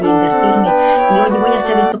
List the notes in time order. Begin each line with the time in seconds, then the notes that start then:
0.00 D4 A4 F#5
0.30 C4
0.65 B3 B4 G5
0.97 E4 C#5
1.29 F#4 D5 F#5
1.62 A3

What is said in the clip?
y a invertirme, y oye, voy a hacer esto,